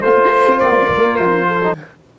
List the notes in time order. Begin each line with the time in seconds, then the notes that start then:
0.00 A3 F4 C5
0.59 A#3 D5
0.88 A#4
1.16 F3 C5
1.47 A4
1.62 D#4